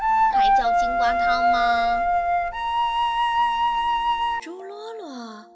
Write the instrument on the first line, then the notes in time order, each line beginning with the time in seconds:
flute
0.00 A5
0.32 G5
0.62 F5
2.51 A#5